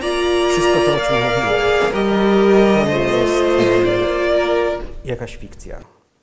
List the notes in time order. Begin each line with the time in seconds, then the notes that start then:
0.00 A#3 F4 D5 A#5
0.96 A#4 F5
1.45 G#4
1.90 G3 G4 A#4 D#5
2.86 A3 F4 C5
3.84 A#3 D5
4.34 A#4